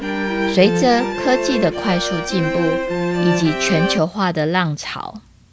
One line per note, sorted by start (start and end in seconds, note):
0.00 0.57 G3
0.00 0.28 D4
0.00 0.57 A#4
0.00 0.55 G5
0.28 0.57 E4
0.55 0.85 F3
0.55 2.28 F4
0.55 0.86 A4
0.55 1.70 A5
0.86 1.15 G3
0.86 1.14 A#4
1.14 1.71 A3
1.14 1.71 C5
1.71 2.28 A#3
1.71 2.29 D5
1.71 2.87 G5
2.28 2.85 C4
2.28 2.86 E4
2.28 3.14 C5
2.87 3.46 F3
2.87 3.43 F4
2.87 3.45 A5
3.14 3.42 D5
3.43 3.99 C4
3.43 3.99 G4
3.43 3.71 E5
3.43 3.99 G5
3.71 3.99 D5